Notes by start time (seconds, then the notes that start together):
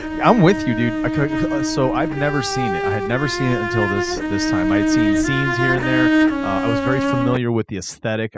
0.00 D#4
2.12 G4
3.11 F4
4.19 D#4
5.23 F4
5.81 D#4
6.29 C#4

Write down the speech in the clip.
I'm with you, dude. I uh, so I've never seen it. I had never seen it until this this time. I had seen scenes here and there. Uh, I was very familiar with the aesthetic.